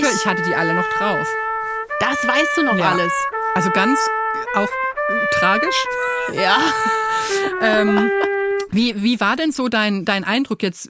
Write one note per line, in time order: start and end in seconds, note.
0.00 1.87 A4
1.89 2.83 D5
2.84 3.31 C#5
3.32 4.46 A4
4.46 4.69 B4
4.70 4.93 C5
4.96 5.65 D5
5.65 5.84 C5
5.84 6.31 B4
6.36 7.29 A4
7.29 7.50 G4
7.50 7.74 F#4
7.75 8.69 G4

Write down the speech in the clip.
Elke, ich hatte die alle noch drauf. Das weißt du noch Ja. alles. Also ganz auch äh, tragisch. Ja. ähm, wie, wie war denn so dein, dein Eindruck jetzt?